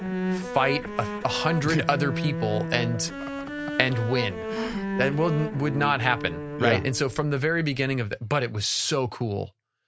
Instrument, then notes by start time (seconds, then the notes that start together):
cello
0.00 F#3
0.41 B3
0.84 G#3
1.22 B3
1.65 E3
3.09 C#4
3.47 D4
3.89 B3
4.30 A3
4.72 G3
5.13 A3
5.55 A2
5.93 D3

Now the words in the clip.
fight a, a hundred other people and and win. That will would not happen, right? Yeah. And so from the very beginning of that, but it was so cool